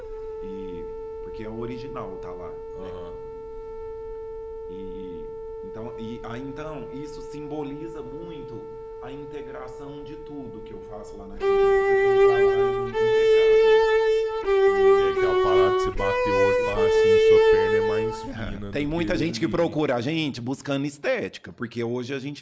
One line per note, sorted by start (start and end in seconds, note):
0.00 11.39 A4
11.40 12.91 G4
12.91 14.43 A4
14.44 15.16 G4
15.16 15.92 F#4
15.98 16.74 B4
16.74 18.26 A4